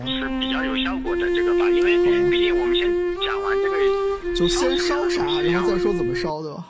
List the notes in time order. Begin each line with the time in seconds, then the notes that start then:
0.03 C4
1.05 F4
3.16 G4
4.22 F4